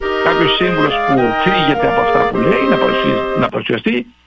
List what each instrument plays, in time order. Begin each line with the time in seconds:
0.00 bassoon D#4, clarinet G4, oboe A#4, flute D#5
0.57 bassoon G#3, clarinet G#4, oboe C5
0.89 oboe D5, flute F5
1.16 bassoon D#3, clarinet A#4, oboe D#5, flute G5
1.73 bassoon A#3, oboe D5, flute F5
2.04 clarinet G#4
2.31 bassoon C4, clarinet G4, oboe C5, flute D#5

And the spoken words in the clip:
κάποιος σύμβουλος που φύγεται από αυτά που λέει να, να παρουσιαστεί